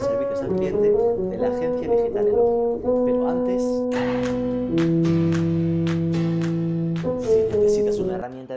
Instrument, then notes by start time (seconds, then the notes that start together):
tuba
0.00 C#4
0.48 F#3
0.72 G#3
0.93 A#3
1.16 F#3
1.38 B3
1.87 A#3
2.13 G#3
2.32 A#3
2.84 B3
4.68 E3
7.04 B3
7.25 A3
7.50 G#3
7.98 F#3